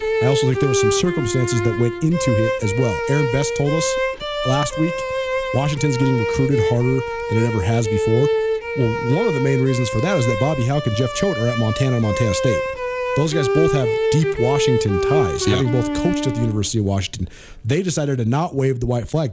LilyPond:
\new Staff \with { instrumentName = "violin" } { \time 4/4 \tempo 4 = 115 a'4 g'4 f'2 | c''4 ais'2 c''4 | d''4 c''2 ais'4~ | ais'8 a'8 ais'2 a'4~ |
a'8 ais'2 c''4.~ | c''8 d''2~ d''8 c''4~ | c''8 b'4 g'4 a'8. g'16 a'8~ | a'8 g'4 fis'8 d'2 | }